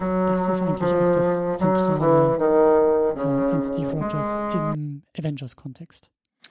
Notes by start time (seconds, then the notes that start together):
0.00 F#3
0.79 F3
1.59 F#3
1.99 E3
2.38 D#3
3.14 C#3
3.99 G#3